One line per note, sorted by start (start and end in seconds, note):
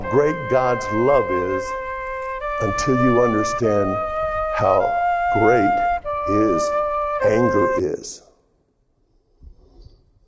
0.03 2.40 C5
2.40 3.60 D5
3.61 4.79 D#5
4.79 5.99 F5
6.03 7.19 D5
7.19 7.79 C5